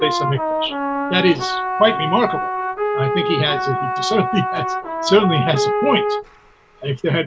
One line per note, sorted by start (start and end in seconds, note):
0.00 0.34 F4
0.35 0.69 D#4
0.69 1.38 C#4
1.39 2.77 F#4
2.77 3.46 G#4
3.47 4.84 F#4
4.84 5.18 E4
5.20 5.54 F#4
5.54 6.23 G#4